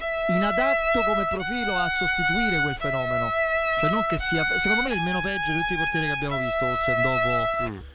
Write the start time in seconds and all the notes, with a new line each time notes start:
0.00 E5
1.39 F#5
2.80 E5
4.19 F#5
4.89 G#5
6.30 E5